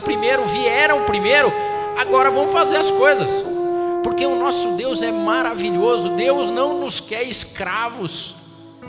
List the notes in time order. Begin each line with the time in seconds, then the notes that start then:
0.02 G#4
2.05 G4
3.45 F4
4.86 E4
5.54 F4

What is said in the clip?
primeiro vieram primeiro, agora vamos fazer as coisas. Porque o nosso Deus é maravilhoso, Deus não nos quer escravos.